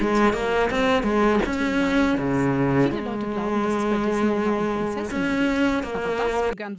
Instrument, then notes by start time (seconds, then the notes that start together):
cello
0.00 G#3
0.33 A#3
0.70 C4
1.03 G#3
1.46 C#4
2.18 C#3
2.90 G#3
5.10 C#4
5.83 A#3